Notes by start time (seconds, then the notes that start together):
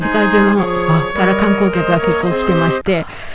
0.00 G#3 D#4 G#4 C5
0.55 F3 G#4 C#5
1.13 G3 A#4 D#5
1.68 G#3 C5
1.98 A#3 C#5
2.24 C4 G#4 C5
2.52 G4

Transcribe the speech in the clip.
世界中のあ。から観光客が結構来てましてで